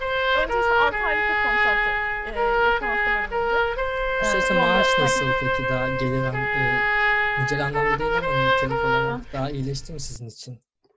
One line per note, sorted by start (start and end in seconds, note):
0.00 0.47 C5
0.48 0.91 A#4
0.91 2.32 G#4
2.35 2.80 A#4
2.80 3.27 G#4
3.31 3.76 A#4
3.76 6.32 C5
6.32 7.73 G#4
7.73 7.96 A4
7.99 8.21 A#4
8.21 8.68 C5
8.69 9.16 A#4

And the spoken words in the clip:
Önce işte 6 aylık bir kontrattı e, yatan hasta bölümünde. Bu süreçte maaş nasıl merkez- peki? Daha gelir an, e, nicel anlamda değil ama nitelik olarak Ha. daha iyileşti mi sizin için?